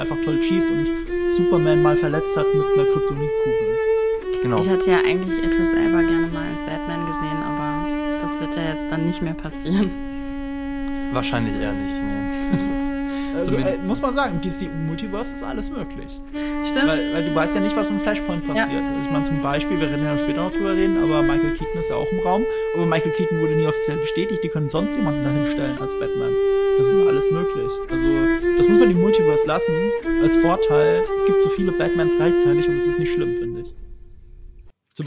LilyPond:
\new Staff \with { instrumentName = "viola" } { \time 4/4 \tempo 4 = 57 e'4 f'4 g'4 a'4 | fis'4 e'4 d'2~ | d'4 cis'2.~ | cis'2.~ cis'8 d'8~ |
d'4. cis'4 d'4 e'8~ | e'8 a'2. d'8~ | d'8 g'2 e'8 f'8 a'8 | ais'8 e'8 a'8 g'8 f'2 | }